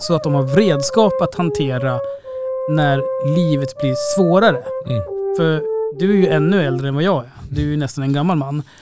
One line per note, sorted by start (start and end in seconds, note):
0.00 0.22 D#5
0.22 0.44 C5
0.45 0.88 C#5
0.88 1.32 C5
1.34 1.72 G#4
1.72 2.16 C#5
2.24 3.76 C5
3.76 4.40 D5
4.40 4.62 B4
4.62 4.84 C5
4.85 5.07 D5
5.07 5.51 G4
5.52 5.94 A4
5.94 6.61 G4
6.62 6.84 F4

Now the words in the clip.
Så att de har redskap att hantera när livet blir svårare. Mm. För du är ju ännu äldre än vad jag är. Du är ju nästan en gammal man.